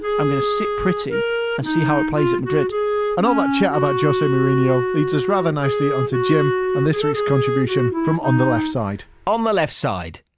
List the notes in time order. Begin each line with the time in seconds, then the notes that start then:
0.00 G#4
1.08 A#4
1.62 D#4
2.13 F4
2.43 F#4
2.69 G#4
3.18 C#4
3.69 F#4
5.59 G#4
6.10 F#4
6.90 G#4
7.00 A4
7.14 G#4
7.66 F#4
7.91 E4
8.20 D#4